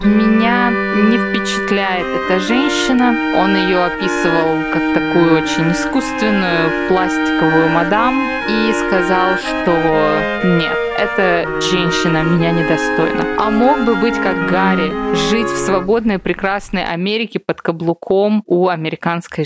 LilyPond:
<<
  \new Staff \with { instrumentName = "oboe" } { \time 4/4 \tempo 4 = 121 d''1 | dis''4 f''4 g''2 | gis''4 g''2. | gis''2 g''2 |
gis''2 g''4 gis''8 g''8 | f''2. dis''4~ | dis''4 gis''4. fis''8 f''4~ | f''4 dis''4. cis''4. | }
  \new Staff \with { instrumentName = "trumpet" } { \time 4/4 b'1 | c''4 ais'2.~ | ais'1 | c''4 ais'2. |
c''4 ais'2 dis''4~ | dis''2 d''4 ais'4~ | ais'4 gis'2. | ais'2 gis'2 | }
  \new Staff \with { instrumentName = "clarinet" } { \time 4/4 g'1~ | g'4 f'4 dis'2 | f'4 dis'2.~ | dis'4 f'4 dis'2~ |
dis'4 f'2 dis'4 | c''4 ais'4. gis'8 fis'4~ | fis'8 f'8 dis'2 cis'4~ | cis'2 c'4 f'4 | }
  \new Staff \with { instrumentName = "cello" } { \time 4/4 g1 | c'8 d'4. dis'2 | d'4 dis'4 dis4 d'4 | c'4 d'4 dis'4 d'4 |
c'4 d'4 dis'8 d'8 c'8 ais8 | gis4 ais2 dis4 | dis'8 cis'8 c'2 cis'8 c'8 | ais8 gis8 fis4 gis4 cis4 | }
>>